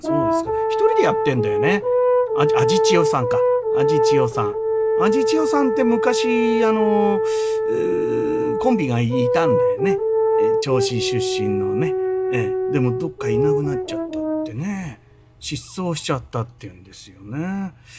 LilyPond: \new Staff \with { instrumentName = "horn" } { \time 4/4 \tempo 4 = 132 e'4 a'2 gis'4 | b'4 a'2 b'4 | a'4. gis'8 a'2~ | a'1~ |
a'1 | b'4. g'8 a'4. g'8 | fis'1~ | fis'4 gis'4 fis'8 e'8 dis'4 | }